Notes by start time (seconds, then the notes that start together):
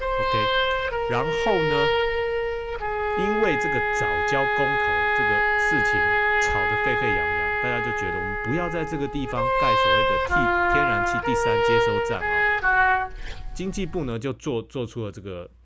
0.00 C5
0.91 A#4
2.80 G#4
9.35 C5
10.29 F4
11.22 A#4
12.20 G#4
12.62 F#4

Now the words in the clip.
OK，然后呢，因为这个早交公投这个事情。吵得沸沸扬扬，大家就觉得我们不要在这个地方盖所谓的替天然气第三接收站啊。经济部呢就做做出了这个